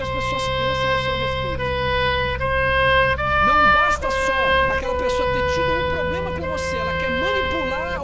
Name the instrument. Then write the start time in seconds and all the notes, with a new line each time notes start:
oboe
0.00 C5
1.58 B4
2.39 C5
3.17 D5
4.01 C5
4.83 B4
6.41 C5